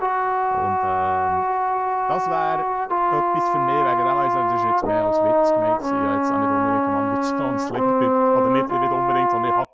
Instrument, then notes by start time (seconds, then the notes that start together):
trombone
0.00 F#4
2.89 F4
4.85 D#4
5.80 C#4
7.75 C4
8.68 F4